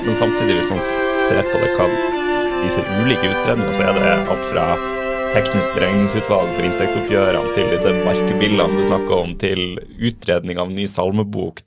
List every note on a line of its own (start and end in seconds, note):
0.00 0.72 D4
0.00 0.71 F4
0.00 0.72 D5
0.00 0.73 A#5
0.72 1.44 E4
0.72 1.42 G4
0.72 2.12 C5
0.72 1.44 G5
1.42 2.83 F4
1.42 1.78 F4
1.42 2.82 A5
1.78 2.13 E4
2.12 2.49 D4
2.12 3.53 D5
2.49 2.85 C4
2.82 3.55 B3
2.82 6.38 G4
2.82 3.53 G5
3.54 4.25 G3
3.54 4.24 B4
3.54 4.25 F5
4.24 6.02 C4
4.24 7.06 C5
4.24 6.37 E5
6.02 6.34 A#3
6.34 7.05 A3
6.34 7.08 F5
6.41 7.77 F4
7.06 7.76 A#3
7.06 7.78 A#4
7.06 8.49 D5
7.76 8.47 F#3
7.76 9.19 D4
7.76 8.49 A4
8.49 9.19 G3
8.49 9.22 G4
8.49 9.20 A#4